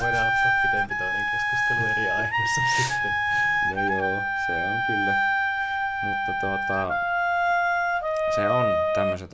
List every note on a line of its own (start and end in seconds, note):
0.00 0.86 G5
0.89 2.31 G#5
2.31 2.88 A#5
2.88 3.74 G#5
3.74 3.88 G5
3.88 4.00 G#5
4.00 6.86 G5
6.88 8.01 F5
8.01 9.15 D#5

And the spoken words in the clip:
voidaan ottaa pitempi toinen keskustelu eri aiheessa sitten. No joo, se on kyllä. Mutta tuota, se on, tämmöiset